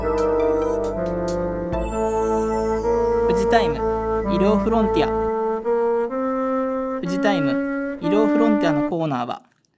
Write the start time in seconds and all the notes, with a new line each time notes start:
0.00 D#3
0.95 F3
1.90 A3
2.82 A#3
3.76 A3
4.23 G3
4.67 A3
5.63 A#3
6.08 C4
7.03 C#4
8.02 D4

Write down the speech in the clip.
富士タイム医療フロンティア富士タイム医療フロンティアのコーナーは